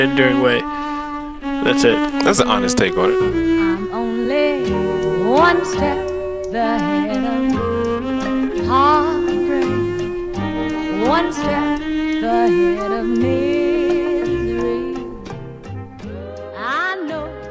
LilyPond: \new Staff \with { instrumentName = "viola" } { \time 4/4 \tempo 4 = 127 cis'4 d'2 cis'4 | d'8 cis'8 b4 fis'4 e'4 | fis'1~ | fis'2 d'4 c'4 |
ais4 c'4 f'2~ | f'2 dis'2 | d'4 dis'4 f'4 g'8 f'8~ | f'1 | }